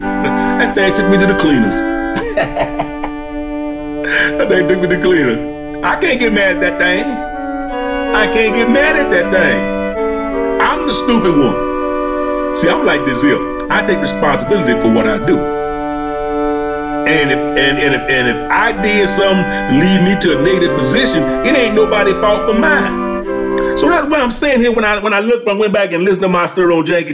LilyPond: <<
  \new Staff \with { instrumentName = "flute" } { \time 4/4 \tempo 4 = 80 g'4 g''2 fis''4~ | fis''1~ | fis''8. e''8 fis''2~ fis''8.~ | fis''16 e''2 d''4.~ d''16~ |
d''2~ d''16 e''4.~ e''16~ | e''16 fis''2.~ fis''8.~ | fis''4 g''2 c''4 | e''4 d''2 c''4 | }
  \new Staff \with { instrumentName = "clarinet" } { \time 4/4 d'4 g'4 a'2~ | a'1~ | a'2~ a'16 cis''4 fis'8.~ | fis'16 b'4 a'8 g'8 fis'4.~ fis'16~ |
fis'2~ fis'16 b'4 a'8.~ | a'1~ | a'4 b'2 g'4~ | g'4 a'4 g'8 f'8 e'4 | }
  \new Staff \with { instrumentName = "viola" } { \time 4/4 b4 d'4 e'4 d'4~ | d'1~ | d'2~ d'16 cis'4 d'8.~ | d'4~ d'16 cis'4 d'4.~ d'16~ |
d'2.~ d'16 cis'8.~ | cis'16 d'2.~ d'8.~ | d'2. c'4~ | c'2 b4 g4 | }
  \new Staff \with { instrumentName = "bassoon" } { \time 4/4 g4 b4 cis'4 d'4~ | d'4 d2.~ | d16 d'4. cis'8 b8 ais8 b8 a16~ | a16 g4 a8 ais8 b4.~ b16~ |
b2~ b16 g4 a8.~ | a16 d2.~ d8.~ | d4 g2 e8 d8 | c4 f4 g4 c4 | }
>>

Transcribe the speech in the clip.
That thing took me to the cleaners. that thing took me to the cleaner. I can't get mad at that thing. I can't get mad at that thing. I'm the stupid one. See, I'm like this here. I take responsibility for what I do. And if and, and if and if I did something to lead me to a negative position, it ain't nobody's fault but mine. So that's what I'm saying here. When I when I looked, I went back and listened to my story on Jackie